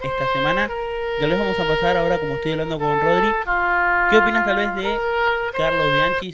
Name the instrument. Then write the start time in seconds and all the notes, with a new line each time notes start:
oboe
0.00 C5
0.68 A#4
2.79 A4
3.45 F4
4.83 A#4
5.53 C5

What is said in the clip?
esta semana. Tal vez vamos a pasar ahora, como estoy hablando con Rodri. ¿Qué opinas tal vez de Carlos Bianchi?